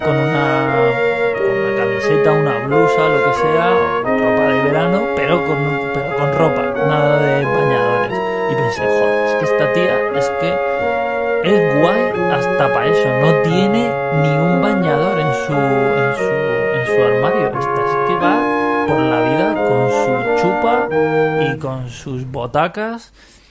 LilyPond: <<
  \new Staff \with { instrumentName = "trumpet" } { \time 4/4 \tempo 4 = 89 fis''4 f''4 dis''2 | f''4 cis''4 dis''4 f''4~ | f''2 fis''4 gis''4 | ais''4 gis''4 dis''4 f''4~ |
f''4 dis''4 gis''4 dis''4 | f''2 fis''4 f''4 | dis''2 cis''4 gis''4 | g''4 f''2 g''4 | }
  \new Staff \with { instrumentName = "horn" } { \time 4/4 dis''4 cis''2. | c''4 ais'4 gis'2~ | gis'4 cis''2 b'4 | ais'4 c''2 cis''4~ |
cis''4 c''4 cis''4 c''4 | cis''1~ | cis''4 c''4 gis'4 ais'4~ | ais'4 c''4 ais'2 | }
  \new Staff \with { instrumentName = "trombone" } { \time 4/4 ais'2. gis'4 | f'2 dis'4 cis'4~ | cis'4 gis'4 cis'8 dis'8 f'4 | e'4 dis'4 gis'2 |
ais'4 gis'2.~ | gis'2 fis'4 gis'4 | ais'4 gis'8 fis'8 f'2 | dis'4. d'16 c'16 d'4 ais4 | }
  \new Staff \with { instrumentName = "tuba" } { \time 4/4 dis'4 ais4 g4 gis4 | a4 ais4 c'4 cis'4~ | cis'4. b8 ais4 gis4 | fis4 gis2 cis'4 |
ais4 gis8 fis8 f8 fis8 gis4 | cis4 cis'8 c'8 ais4 gis4 | fis4 gis4 cis4 d'4 | dis'4 gis4 ais4 dis4 | }
>>